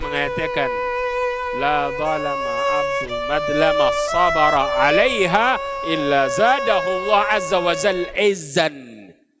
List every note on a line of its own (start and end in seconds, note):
0.01 2.04 B4
2.04 3.06 C#5
3.08 4.07 D5
4.07 4.58 E5
4.59 5.07 D5
5.07 8.12 C#5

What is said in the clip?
mengatakan, La zalama abdul madlama sabara alaiha illa zadahu Allah azza wa zal izzan.